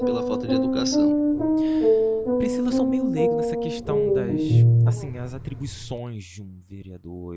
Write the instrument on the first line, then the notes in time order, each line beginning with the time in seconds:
tuba
0.00 B3
0.47 C4
0.91 D4
1.39 D#4
1.81 A3
2.26 B3
2.71 C4
3.16 A#3
3.88 G#3
4.05 G3
4.29 D#3
4.48 A#2